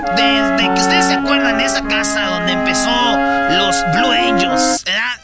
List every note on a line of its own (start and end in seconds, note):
0.00 0.59 C#4
0.00 2.41 C#4
0.00 0.61 G#4
0.00 0.32 F5
0.32 0.61 E5
0.59 1.19 F#3
0.59 1.20 A4
0.59 1.20 F#5
1.21 1.81 C#3
1.21 1.50 G#4
1.21 1.82 E5
1.50 1.80 G4
1.83 2.98 G#3
1.83 4.77 G#4
1.83 3.02 D#5
2.41 3.00 C4
2.98 4.17 C#3
2.98 3.89 C#4
2.98 4.77 F5
3.92 4.16 D#4
4.16 4.46 C#4
4.16 4.45 F4
4.46 4.75 C4
4.46 4.77 D#4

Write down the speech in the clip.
desde que ustedes se acuerdan de esa casa donde empezó los Blue Angels, ¿verdad?